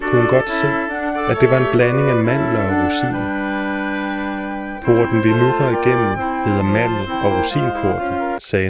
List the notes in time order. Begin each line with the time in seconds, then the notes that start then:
0.00 D4 F#4 A4 D5
0.46 C#4 E4 E5
0.87 D4 F#5
1.14 A4 D5
1.33 A3 C#5 E5
1.57 G4
1.77 F#4 B4 D5
1.83 B3
2.20 C#4 E4 A4 E5
2.67 D4 F#5
3.11 G3 B4 G5
4.81 C4 E4 C5
5.25 A3 F4 A5
5.69 A#3 D5 G5
6.15 C4 E4 C5
6.58 F3 F4 A5
7.04 C4 E4 G5
7.29 A#3
7.49 G#3 F4 F5
7.72 E4
7.95 C#4 F4
8.19 A#4